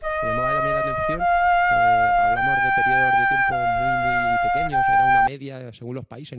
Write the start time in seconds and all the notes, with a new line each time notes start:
0.02 D#5
1.18 F5
2.35 G5
3.51 F5
4.71 G5